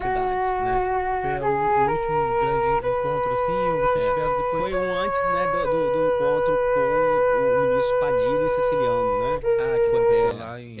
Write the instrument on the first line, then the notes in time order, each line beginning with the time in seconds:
flute
0.00 F#4
1.41 G#4
1.87 A#4
2.82 B4
4.70 C#5
5.64 B4
9.42 A#4